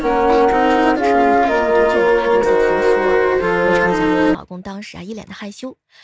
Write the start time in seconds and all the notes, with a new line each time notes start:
0.00 A#3 C#4 A#4 F#5
0.50 C4 D#4
0.95 C#4 F4 G#4 F5
1.47 A#3 A#4 D#5
1.95 C#5
2.43 D#3 F#4 C5
3.37 F3 F4 A4
3.89 D#4